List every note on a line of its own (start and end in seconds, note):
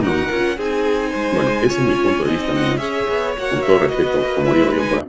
0.00 0.28 D#4
0.00 0.29 F#4
0.00 0.56 A#4
0.00 0.59 F#5
0.29 0.57 C#4
0.29 0.57 F4
0.56 1.13 C4
0.56 1.67 D#4
0.56 1.09 G#4
0.56 2.54 G#5
1.09 1.70 G#3
1.09 1.65 C5
1.67 2.25 C#4
1.67 2.23 F4
1.67 2.23 C#5
2.23 2.77 C4
2.23 2.78 D#4
2.23 2.79 D#5
2.54 2.77 F#5
2.77 3.05 C#4
2.77 3.33 G#4
2.77 3.91 C#5
2.77 3.32 E5
3.09 3.37 B3
3.37 3.93 A#3
3.37 4.44 F#4
3.37 3.61 F#5
3.61 3.88 E5
3.88 4.21 B3
3.88 5.01 B4
3.88 4.43 D#5
4.21 4.45 A#3
4.44 5.00 G#3
4.44 4.72 E4
4.44 4.72 E5
4.76 5.01 D#4
4.76 5.01 G#5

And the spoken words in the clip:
no nos guste. Bueno, ese es mi punto de vista, amigos, con todo respeto, como digo yo, por las